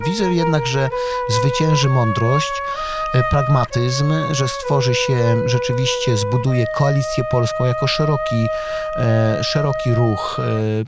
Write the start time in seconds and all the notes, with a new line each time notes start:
0.00 A#4
0.90 B4
1.83 C#5
2.74 D#5
3.70 C#5
4.62 B4
6.45 D#5